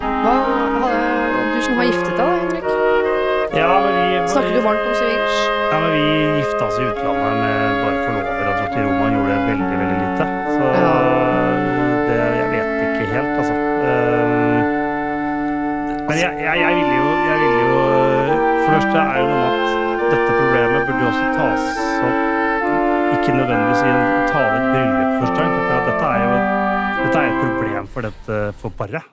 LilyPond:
<<
  \new Staff \with { instrumentName = "flute" } { \time 4/4 \tempo 4 = 69 gis'8 ais'8 c''4 cis''4 dis''4 | f''4 dis''2. | f''2. fis''4~ | fis''2 e''4 fis''4~ |
fis''2. a''4~ | a''4 g''4 f''8 g''4.~ | g''2 f''2 | e''4 d''2 c''4 | }
  \new Staff \with { instrumentName = "oboe" } { \time 4/4 dis'4 gis'2 ais'8 c''8 | cis''4 c''2. | cis''4. d''8 cis''8 b'8 a'4~ | a'1~ |
a'2. d''4~ | d''4 g'4 c''4 d''4 | c''8 ais'8 a'2 g'4~ | g'4 a'4 g'2 | }
  \new Staff \with { instrumentName = "clarinet" } { \time 4/4 c'8 cis'8 dis'4 f'4 fis'4 | gis'1~ | gis'2 cis'2 | d'2~ d'8 cis'8 d'4~ |
d'2. f'4~ | f'4 e'4 f'2 | dis'4 e'4 f'4 d'4 | c'4. b16 a16 b4 e'4 | }
  \new Staff \with { instrumentName = "bassoon" } { \time 4/4 gis2 f4 dis4 | cis4 gis2. | cis'2 cis4 fis4 | d8 e8 fis8 d8 a4 d4~ |
d2. d'4 | ais8 a8 ais8 g8 a4 ais4 | c'4 cis'4 d'4 b4 | c'4 f4 g4 c4 | }
>>